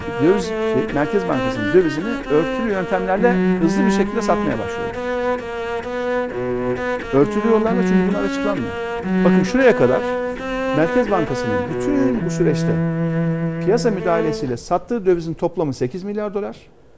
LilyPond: \new Staff \with { instrumentName = "cello" } { \time 4/4 \tempo 4 = 133 ais4 a4 ais4 c'8 d'8 | dis'8 cis'8 c'4 ais4 fis4 | g4 gis4 ais4 b4 | ais4 b4 b,4 b8 ais8 |
gis4 fis4 cis'4 ais4 | fis4 b2 c'4 | b8 a8 b4 b,4 e4~ | e2. a4 | }